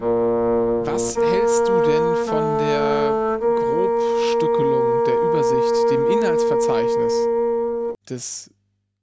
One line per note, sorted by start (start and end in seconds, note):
0.00 1.12 A#2
1.15 2.26 A#3
2.26 3.39 A3
3.40 7.92 A#3